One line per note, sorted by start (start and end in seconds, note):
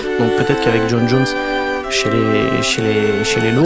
0.00 0.46 D4
0.00 0.45 F#4
0.00 0.93 A4
0.00 0.95 F#5
0.47 0.92 C4
0.47 0.92 E4
0.93 1.84 B3
0.93 1.84 D4
0.93 2.75 G4
0.93 1.83 G5
1.83 2.72 C4
1.83 3.62 C4
1.83 2.72 E5
2.72 3.62 A3
2.72 3.62 A4
2.72 3.62 F#5